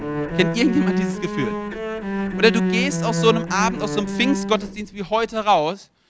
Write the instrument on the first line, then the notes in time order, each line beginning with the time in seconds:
cello
0.00 D3
0.29 E3
0.57 F#3
1.14 G#3
1.73 A3
2.01 G3
2.32 F#3
2.89 E3
3.49 F#3
3.74 D3
4.03 G3